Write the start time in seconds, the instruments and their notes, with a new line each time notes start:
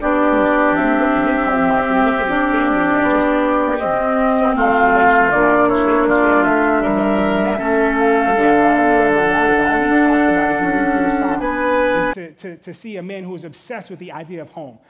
0.00 bassoon B3, clarinet D4, oboe G4, flute D5
0.75 bassoon C4, flute E5
1.51 clarinet C4
2.27 clarinet D4, flute D5
3.02 bassoon B3
3.78 bassoon C4, clarinet C4, flute D#5
4.55 bassoon A3, oboe F4, flute F5
5.31 bassoon A#3, clarinet D4, flute D5
5.68 oboe E4, flute C#5
6.07 oboe F4, flute D5
6.43 bassoon A3, flute E5
6.83 bassoon G3, oboe A#4
7.57 bassoon A3, clarinet C#4, oboe A4
7.98 flute F5
8.35 bassoon D3, clarinet D4
9.14 flute F#5
9.88 bassoon D4
10.62 bassoon C#4
11.39 bassoon B3, oboe B4, flute G#5